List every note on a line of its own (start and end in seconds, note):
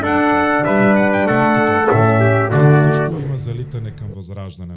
0.00 1.86 D4
0.00 0.63 D4
0.00 0.64 A4
0.00 0.64 F#5
0.64 1.26 G3
0.64 1.27 B4
0.64 0.95 E5
0.95 1.11 F#5
1.12 1.27 G5
1.26 1.87 A3
1.26 2.20 A4
1.26 1.89 F#5
1.89 2.51 A2
1.89 2.51 C#4
1.89 2.51 E5
2.20 2.50 G4
2.50 3.13 D3
2.50 3.14 A3
2.50 3.12 F#4
2.50 3.13 D5